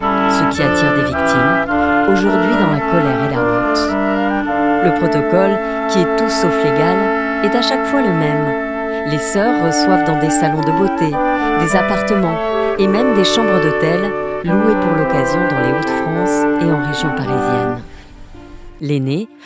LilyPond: <<
  \new Staff \with { instrumentName = "flute" } { \time 4/4 \tempo 4 = 108 a'4 d''4 e''4 f''4 | e''2 d''4 e''8 f''16 g''16 | f''4 e''2.~ | e''1~ |
e''4 fis''4. g''8 a''8 g''16 a''16 | g''8 fis''8 e''2 d''4~ | d''2 b'4 c''4 | b'8 a'2~ a'8 g'4 | }
  \new Staff \with { instrumentName = "oboe" } { \time 4/4 e'4 a'4 g'4 f'4 | ais'4 a'8 g'8 f'4 ais'4 | a'1~ | a'1~ |
a'1 | d''2 cis''4 a'4~ | a'2 g'2~ | g'2 fis'4 d'4 | }
  \new Staff \with { instrumentName = "clarinet" } { \time 4/4 cis'4 d'4 cis'4 d'4~ | d'4 cis'4 d'2~ | d'2 cis'2~ | cis'1~ |
cis'4 d'2 e'4 | d'4 b'4 a'8 g'8 fis'4~ | fis'2 d'4 c'8 d'8 | e'4 d'4. c'8 b4 | }
  \new Staff \with { instrumentName = "bassoon" } { \time 4/4 g4 f4 e4 d4 | a8 g8 a4 ais8 a8 g4 | d4 a2.~ | a1~ |
a4 d'2 cis'4 | b8 a8 g4 a4 d4~ | d2 g8 fis8 e4 | d8 c8 d2 g,4 | }
>>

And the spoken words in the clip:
ce qui attire des victimes, aujourd'hui dans la colère et la honte. Le protocole, qui est tout sauf légal, est à chaque fois le même. Les sœurs reçoivent dans des salons de beauté, des appartements et même des chambres d'hôtel louées pour l'occasion dans les Hauts-de-France et en région parisienne. L'aînée